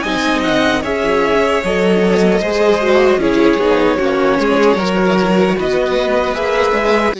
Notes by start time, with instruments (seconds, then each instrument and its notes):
0.00 cello C4, viola D#4, violin D#5 G#5
0.43 violin F#5
0.81 cello C#4, viola G#4, violin C#5 E5
1.63 cello F#3, viola A4, violin D#5
2.40 cello G#3, viola G#4, violin C5
2.80 viola F#4
3.17 cello C#4, viola E4, violin G#4 C#5
3.57 cello B3, viola D#4
3.97 cello A#3, viola C#4, violin F#4
4.39 cello G#3, violin G#4
4.75 cello F#3, viola F#4, violin A#4
5.57 cello B3, violin B4 D#5
6.34 cello A#3, viola G#4, violin E5
6.72 cello G#3